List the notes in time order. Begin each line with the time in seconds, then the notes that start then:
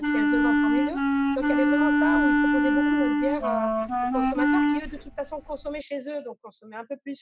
0.00 D4
0.92 C#4
1.39 D4
3.40 A3
3.88 B3
4.10 C4
4.34 D4